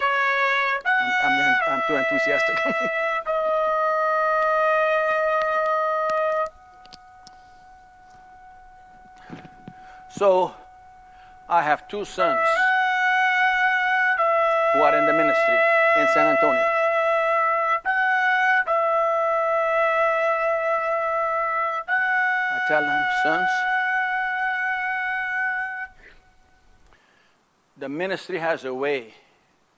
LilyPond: \new Staff \with { instrumentName = "trumpet" } { \time 4/4 \tempo 4 = 74 cis''4 fis''4 e''2 | dis''1 | fis''1~ | fis''2. e''8 fis''8~ |
fis''4. e''2~ e''8~ | e''2 fis''4 e''4~ | e''2. fis''4~ | fis''1 | }